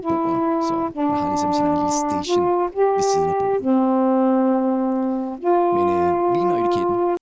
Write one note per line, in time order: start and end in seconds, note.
0.00 0.90 E4
0.92 2.24 D4
2.24 2.69 F4
2.72 3.59 G4
3.59 5.39 C4
5.39 7.17 F4